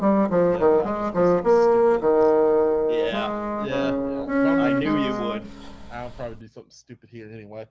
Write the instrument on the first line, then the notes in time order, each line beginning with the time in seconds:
bassoon
0.00 G3
0.30 F3
0.59 D#3
0.83 G#3
1.13 F3
1.43 A#3
2.00 D#3
3.11 G#3
3.67 C#3
4.26 C#4
4.84 G#3